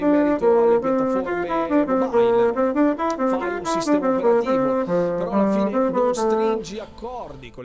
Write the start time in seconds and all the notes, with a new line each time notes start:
0.00 D4
0.40 A#3
0.81 C4
1.25 F4
1.48 E4
1.69 D4
1.86 C4
2.11 A#3
2.55 C4
2.74 D4
2.98 E4
3.17 C4
3.39 F4
3.64 E4
3.85 D4
4.01 C4
4.21 A#3
4.44 C4
4.86 F3
5.31 G3
5.71 C4
5.92 B3
6.15 A3